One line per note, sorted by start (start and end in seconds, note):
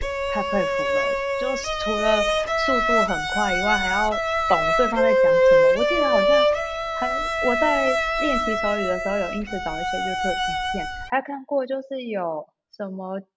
0.01 1.64 C#5
1.64 2.46 D#5
2.47 3.08 E5
3.08 4.11 F#5
4.11 4.93 E5
4.95 5.76 C5
5.76 6.54 D5
6.54 9.41 E5
9.46 11.10 F#5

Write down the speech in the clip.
太佩服了！就是除了速度很快以外，还要懂对方在讲什么。我记得好像 还我在练习手语的时候，有因此找一些 YouTube 影片，还看过就是有什么。